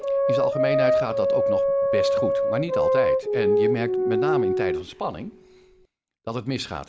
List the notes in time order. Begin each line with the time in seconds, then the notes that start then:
0.00 C#5
0.52 D#5
1.06 C#5
2.68 C5
3.23 G#4
3.76 F#4